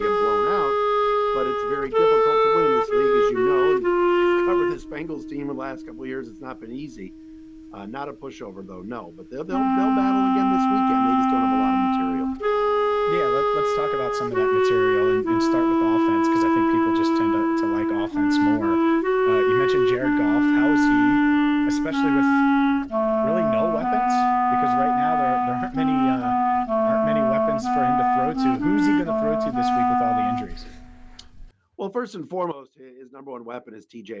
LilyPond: \new Staff \with { instrumentName = "clarinet" } { \time 4/4 \tempo 4 = 63 gis'2 a'4 gis'8 fis'8 | f'4 dis'2.~ | dis'2 c'2~ | c'4 gis'2 fis'4 |
e'2. d'8 e'8 | fis'4 d'2 cis'4 | a4 b2 c'8 b8 | a4 b8. c'16 d'8 a8 b4 | }